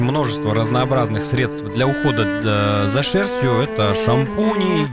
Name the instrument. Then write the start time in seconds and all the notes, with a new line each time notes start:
cello
0.00 D3
1.83 D4
2.43 C#4
3.03 B3
3.64 A3
4.26 G#3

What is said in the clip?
множество разнообразных средств для ухода за шерстью. Это шампуни,